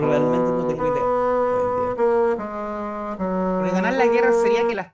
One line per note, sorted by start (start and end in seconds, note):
0.00 0.77 B2
0.77 1.96 B3
1.96 2.36 A#3
2.37 3.16 G#3
3.18 3.95 F#3
3.95 4.74 A#3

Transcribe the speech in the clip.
realmente no tengo idea hoy en día. Porque ganar la guerra sería que las